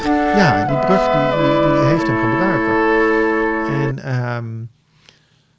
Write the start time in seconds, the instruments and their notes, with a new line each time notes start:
0.00 bassoon D4, clarinet D4, oboe A4, flute F#5
0.67 bassoon G#3, clarinet B3, oboe B4, flute E5
1.31 clarinet E4, flute D5
1.96 bassoon A3, oboe A4, flute C#5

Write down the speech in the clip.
Die, ja, die brug die, die, die heeft een gebruiker. En um,